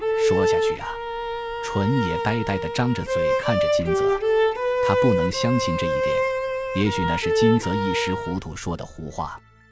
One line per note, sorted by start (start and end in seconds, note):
0.00 0.76 A4
0.79 3.06 A#4
3.06 3.43 C5
3.43 3.81 D5
3.85 4.21 G4
4.21 4.55 A4
4.55 5.31 B4
5.32 6.84 C5
6.84 7.22 A#4
7.22 7.59 A4
7.61 8.37 A#4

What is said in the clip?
说下去啊。纯也呆呆地张着嘴看着金泽，他不能相信这一点。也许那是金泽一时糊涂说的胡话，